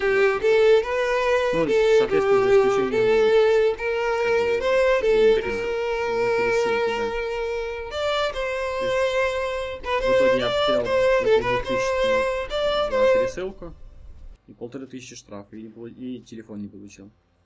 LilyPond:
\new Staff \with { instrumentName = "violin" } { \time 4/4 \tempo 4 = 144 g'4 a'4 b'2 | a'4 g'2 a'4~ | a'4 ais'2 c''4 | a'4 ais'2.~ |
ais'2. d''4 | c''2.~ c''8 b'8 | c''4 d''4 c''4 a'8 b'8 | c''2 d''4 c''4 | }